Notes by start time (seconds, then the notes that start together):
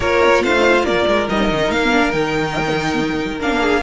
0.00 A#3 F4 A#4 C#5
0.43 A3 C5 F5
0.83 A#3 A#4 D5
1.07 G#3
1.28 G3 D#4 D#5
1.49 D#3
1.71 A#3 F5
1.91 D4
2.11 D#3 D#4 G5
3.39 A#3 D4 F5
3.60 G#4